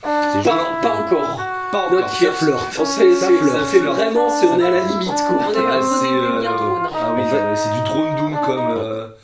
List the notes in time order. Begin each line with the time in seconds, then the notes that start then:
0.04 D4
0.45 E4
1.37 F#4
2.77 C#4
4.14 D4
4.60 E4
5.09 D4
5.52 C4
6.44 F4
6.93 D#4
8.32 D4
8.55 D#4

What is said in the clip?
C'est juste. Pas, pas encore. Pas encore. Notre Ça flirte. C'est vraiment, on est à la limite quoi. On a eu Ah, un beau c'est, début euh, bien drone. hein. Ah oui, En fait- ouais, c'est du drone doom comme euh,